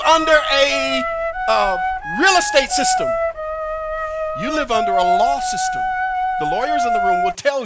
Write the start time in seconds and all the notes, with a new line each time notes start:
0.01 D#5
0.68 E5
1.32 F#5
2.00 G#5
2.68 F#5
2.98 E5
3.33 D#5
4.68 F5
5.35 F#5
6.65 F5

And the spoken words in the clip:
under a uh, real estate system. You live under a law system. The lawyers in the room will tell